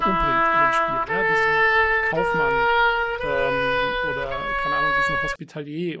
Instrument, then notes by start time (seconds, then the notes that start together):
oboe
0.00 E4
1.08 A4
2.15 A#4
3.19 B4
4.30 C#5